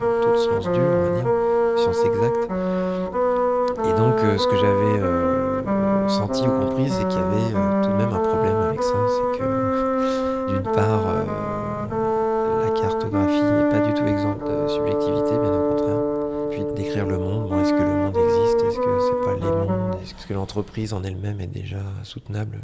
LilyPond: \new Staff \with { instrumentName = "bassoon" } { \time 4/4 \tempo 4 = 96 ais4 f4 ais2 | fis4 b4 a4 b4 | c'4 g4 c4 fis4 | g4 a4 b4 c'4~ |
c'4 a4 gis4 a4~ | a4 d'2 d4~ | d1 | d'4 ais4 b4 e8 fis8 | }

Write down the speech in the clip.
plutôt de science dure, on va dire, science exacte. Et donc, euh, ce que j'avais euh, senti ou compris, c'est qu'il y avait euh, tout de même un problème avec ça. C'est que, d'une part, la cartographie n'est pas du tout exempte de subjectivité, bien au contraire. Puis décrire le monde, bon, est-ce que le monde existe? Est-ce que c'est pas les mondes? Est-ce que l'entreprise en elle-même est déjà soutenable?